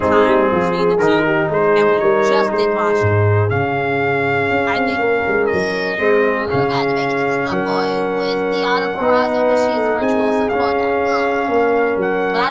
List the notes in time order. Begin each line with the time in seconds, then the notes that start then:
0.00 G#3 C4 D#4 G#4
0.26 G3
0.51 F3 F4
0.74 G#4
0.97 D#3 D#4 A#4
1.25 G4
1.49 G#3 G#4 C5
1.99 G3 A#4 C#5
2.51 G#3 G#4 C5
3.01 G#2
3.49 C#3 C#4 F5
4.50 C#4
4.75 C4
4.98 A#3 A#4
5.27 G#3
5.46 D#5
5.52 F#3
5.98 G#3 C4 G#4
6.47 C#3 C#4 F5
7.50 F#3 A#4 F#5
8.99 B3 D#4 B4
9.74 A4
9.98 C4 G#4 G#5
10.48 C#4 F5
11.48 A#3 A#4
11.96 F#3 F#5